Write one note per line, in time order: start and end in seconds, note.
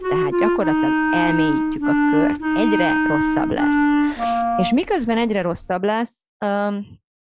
0.00 0.29 F#4
0.29 0.59 F4
0.59 1.78 D#4
1.78 2.37 D4
2.39 3.54 D#4
3.54 4.13 D4
4.15 4.75 A#3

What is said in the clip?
Tehát gyakorlatilag elmélyítjük a kört, egyre rosszabb lesz. És miközben egyre rosszabb lesz, um,